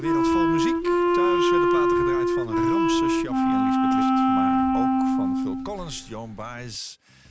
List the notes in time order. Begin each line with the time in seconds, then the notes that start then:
0.00 E4
0.81 F4
2.47 E4
3.26 C4